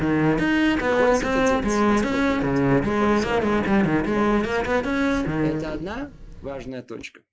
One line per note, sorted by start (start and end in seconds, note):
0.00 0.38 D#3
0.38 0.79 D#4
0.80 1.21 B3
1.22 1.63 C4
1.63 2.03 G#3
2.03 2.42 C#4
2.42 2.82 C#3
2.83 3.23 G#3
3.23 3.42 A#3
3.42 3.62 G#3
3.66 3.84 G3
3.84 4.04 D#3
4.05 4.44 G#3
4.44 4.64 A#3
4.65 4.84 B3
4.84 5.24 C#4
5.26 5.66 D#3